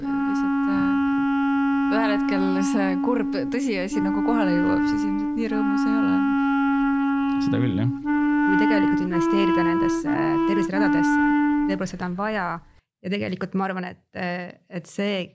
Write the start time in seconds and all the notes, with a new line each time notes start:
0.00 C#4
3.88 D4
5.46 C#4
8.02 D4
9.09 E4
10.02 D4
10.14 E4
10.72 D4